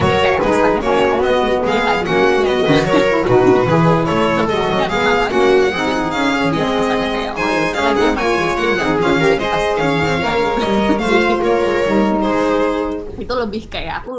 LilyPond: <<
  \new Staff \with { instrumentName = "violin" } { \time 4/4 \tempo 4 = 147 cis''4 b'4 cis''4 dis''4 | f''4 fis''4 dis''4 cis''4 | b'2 cis''4 dis''4 | f''4 fis''2 f''4 |
dis''2 gis''4 f''8 fis''8 | gis''4 fis''4 f''4 dis''4 | f''2 dis''4 f''4 | cis''2 c''2 | }
  \new Staff \with { instrumentName = "viola" } { \time 4/4 ais'4 gis'4 fis'2 | gis'4 fis'4. b'8 ais'4 | fis'4 gis'4 a'2 | gis'4 fis'4 gis'2~ |
gis'2 c''4 gis'4 | cis''4. gis'4 ais'8 c''4 | cis''2. c''4 | ais'2 gis'2 | }
  \new Staff \with { instrumentName = "saxophone" } { \time 4/4 fis'4 dis'4 cis'4 b4~ | b4 cis'4 b8 fis'4 e'8 | dis'4 e'2 fis'4 | b4 cis'4 dis'4. cis'8 |
c'2 dis'4 cis'8 dis'8 | f'4. dis'8 f'8 g'8 gis'4~ | gis'4 ais'2 f'4~ | f'4 dis'2. | }
  \new Staff \with { instrumentName = "double bass" } { \time 4/4 fis4 gis4 ais4 b4 | gis4 ais4 b8 dis8 fis4 | b,4 e4 a4 gis8 fis8 | gis4 ais4 c'4 cis'4 |
gis2. cis'8 c'8 | ais8 gis8 ais8 c'8 cis'4 gis4 | cis'8 c'8 ais8 gis8 g4 a4 | ais8 gis8 g4 gis2 | }
>>